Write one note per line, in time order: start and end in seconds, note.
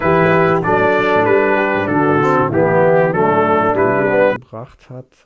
0.00 0.64 E3
0.00 0.61 E4
0.00 0.65 G4
0.00 0.60 B4
0.62 1.26 F#3
0.62 2.18 D4
0.62 1.55 A4
0.62 1.25 D5
1.25 1.87 G3
1.25 1.87 B4
1.55 1.87 G4
1.87 2.50 D3
1.87 2.49 F#4
1.87 2.49 A4
2.21 2.52 C4
2.49 3.12 E3
2.49 3.14 B3
2.49 3.11 E4
2.49 3.13 G4
3.11 3.73 F#3
3.11 3.74 A3
3.11 4.36 D4
3.11 3.75 A4
3.73 4.36 G3
3.73 4.05 E4
3.73 4.36 B4
4.08 4.36 B3